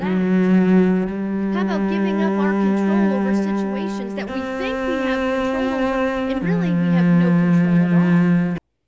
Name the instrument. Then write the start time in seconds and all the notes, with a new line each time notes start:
cello
0.00 F#3
1.07 G3
4.28 C4
6.41 F3